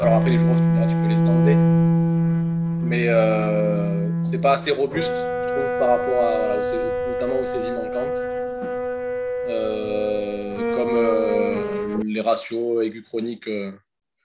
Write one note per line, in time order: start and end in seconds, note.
0.00 4.92 E3
4.94 10.56 B3
10.56 11.54 A#3
11.54 12.02 G#3